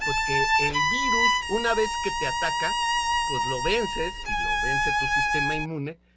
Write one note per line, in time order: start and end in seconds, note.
0.00 0.71 A5
0.73 1.41 B5
1.41 4.24 A#5
4.25 5.66 G#5